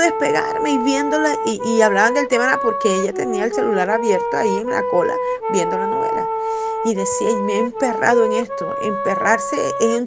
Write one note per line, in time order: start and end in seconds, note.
0.00 1.54 A4
1.57 2.28 B4
2.28 3.05 C#5
3.08 3.47 F#4
3.47 3.85 G#4
3.85 4.62 A#4
4.63 5.39 B4
5.39 6.93 A4
6.93 7.70 B4
7.70 8.06 A4
8.06 8.44 B4
8.45 9.99 C#5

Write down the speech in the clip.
despegarme y viéndola y, y hablaban del tema porque ella tenía el celular abierto ahí en la cola viendo la novela y decía, y me he emperrado en esto. Emperrarse es un